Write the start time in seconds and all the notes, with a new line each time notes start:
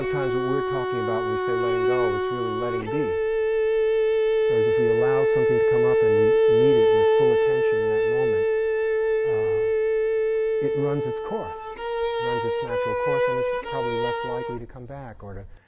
0.00 F#4
2.85 A4
11.76 A#4
12.69 B4
13.63 A#4